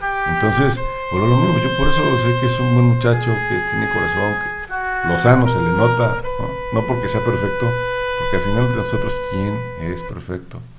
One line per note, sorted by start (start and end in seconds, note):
0.00 0.75 G4
0.75 3.09 C5
3.11 4.67 G#4
4.69 5.44 F#4
5.44 6.22 A#4
6.23 10.12 B4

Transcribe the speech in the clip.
Entonces, vuelvo lo mismo, yo por eso sé que es un buen muchacho, que tiene corazón, que lo sano se le nota, ¿no? porque sea perfecto, porque al final de nosotros, ¿quién es perfecto?